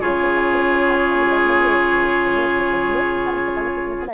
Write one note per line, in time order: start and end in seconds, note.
0.00 4.09 C#3
0.00 4.09 F4
0.00 4.08 G#4
0.00 4.08 C#5